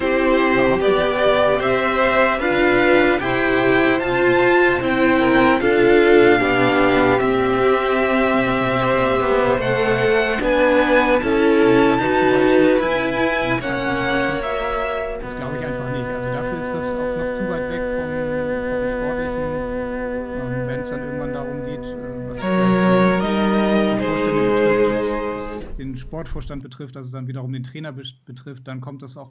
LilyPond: <<
  \new Staff \with { instrumentName = "violin" } { \time 4/4 \tempo 4 = 75 c''4 d''4 e''4 f''4 | g''4 a''4 g''4 f''4~ | f''4 e''2. | fis''4 gis''4 a''2 |
gis''4 fis''4 e''4 dis''4~ | dis''1~ | dis''1 | cis''4 dis''4 c''2 | }
  \new Staff \with { instrumentName = "violin" } { \time 4/4 g'2 c''4 b'4 | c''2~ c''8 ais'8 a'4 | g'2. c''4~ | c''4 b'4 a'4 b'4~ |
b'4 cis''2 b'4~ | b'1~ | b'1 | ais'2 gis'2 | }
  \new Staff \with { instrumentName = "viola" } { \time 4/4 e'4 g'2 f'4 | g'4 f'4 e'4 f'4 | d'4 c'2 g'4 | a'4 d'4 e'4 fis'4 |
e'4 cis'4 fis'2~ | fis'1~ | fis'1~ | fis'4 dis'2. | }
  \new Staff \with { instrumentName = "cello" } { \time 4/4 c'4 b4 c'4 d'4 | e'4 f'4 c'4 d'4 | b4 c'2~ c'8 b8 | a4 b4 cis'4 dis'4 |
e'4 ais2 b4~ | b1~ | b1 | fis4 g4 gis2 | }
>>